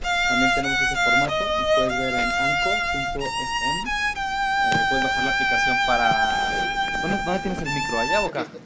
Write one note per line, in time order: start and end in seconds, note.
0.03 0.63 F5
0.63 0.94 F#5
0.94 1.26 F5
1.28 1.89 D#5
1.89 3.17 F5
3.20 3.84 A#5
3.85 4.15 G#5
4.15 7.64 G5
7.64 8.28 A5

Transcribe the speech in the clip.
también tenemos ese formato. Nos puedes ver en anchor.fm. Eh, puedes bajar la aplicación para... ¿Dónde, dónde tienes el micro? ¿Allá o acá?